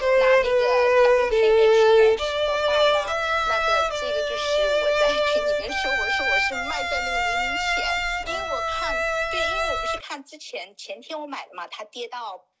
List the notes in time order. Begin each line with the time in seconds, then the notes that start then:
0.00 C5
0.43 B4
1.30 A4
2.18 D5
3.07 E5
3.90 D5
5.68 G5
6.51 F5
8.26 E5